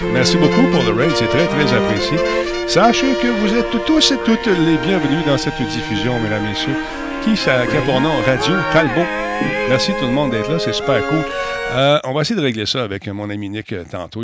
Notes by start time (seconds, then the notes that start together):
0.00 F3 F4 A4 C5
0.98 A#3 A#4 D5
1.23 A3
1.46 G3 G4 D#5
1.95 A3 F4 C5
2.43 A#3 A#4 D5
4.42 D#4 G5
5.43 D#3
6.39 D#4
6.89 C#4
7.35 C4 C5 G#5
7.64 C#4
7.85 D#4 A#4
8.10 C5
8.36 D#3 C#5 G5
8.86 G#3 C5 G#5
10.30 G#4 D#5
10.79 C#4 C#5 F5
11.29 A#3 A#4 F#5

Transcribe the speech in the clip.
Merci beaucoup pour le raid, c'est très, très apprécié. Sachez que vous êtes tous et toutes les bienvenus dans cette diffusion, mesdames et messieurs, a pour nom Radio Talbot. Merci tout le monde d'être là, c'est super cool. Euh, on va essayer de régler ça avec mon ami Nick euh, tantôt.